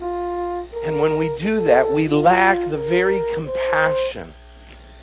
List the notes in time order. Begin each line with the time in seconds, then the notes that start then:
0.00 F4
0.72 A#4
1.41 A4
2.06 F4
2.73 A#4
3.45 C5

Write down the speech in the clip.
And when we do that, we lack the very compassion